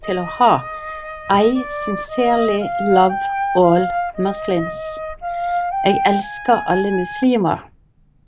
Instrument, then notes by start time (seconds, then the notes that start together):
flute
0.02 D#5
1.54 D5
2.07 D#5
2.59 F5
3.08 G5
3.60 F5
4.13 D#5
5.20 F5
5.70 G5
6.21 G#5